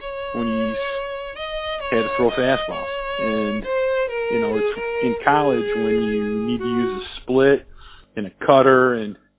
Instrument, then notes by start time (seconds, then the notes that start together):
violin
0.00 C#5
1.35 D#5
1.80 C#5
2.28 D#5
2.70 C#5
3.63 C5
4.08 A#4
4.52 G#4
4.74 A#4
5.22 G#4
6.58 F#4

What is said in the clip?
when he's had to throw fastballs. And you know, it's in college when you need to use a split and a cutter, and